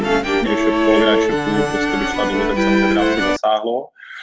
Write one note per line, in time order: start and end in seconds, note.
0.00 0.23 A3
0.00 0.24 C#4
0.00 0.21 A4
0.00 0.23 F5
0.23 0.44 A#3
0.23 0.44 D4
0.23 0.45 G4
0.23 0.44 G5
0.44 1.28 A3
0.44 1.28 E4
0.44 2.12 A4
0.44 1.28 C#5
1.28 1.70 D3
1.28 2.56 D4
1.28 2.55 F#5
1.70 1.91 D4
1.91 2.12 C#4
2.12 2.32 B3
2.12 2.96 B4
2.32 2.53 A3
2.53 2.95 G3
2.53 3.17 E4
2.53 2.97 G5
2.97 3.18 A3
2.97 3.17 C5
2.97 3.37 F#5
3.17 3.37 B3
3.17 3.37 D4
3.17 3.37 D5